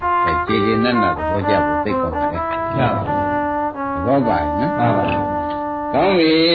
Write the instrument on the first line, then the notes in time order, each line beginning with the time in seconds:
trombone
0.01 F4
0.47 G4
0.93 F4
1.17 D#4
1.41 D4
1.87 C4
2.13 D4
2.34 E4
3.06 D4
3.74 C#4
4.20 D4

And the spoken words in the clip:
ဒါကြည်ကြည်နက်နက်သဘောကျဖို့သိကောင်းပါလေဟုတ်ပါဘူးသဘောပါရဲ့နော်ဟုတ်ပါဘူးကောင်းပြီ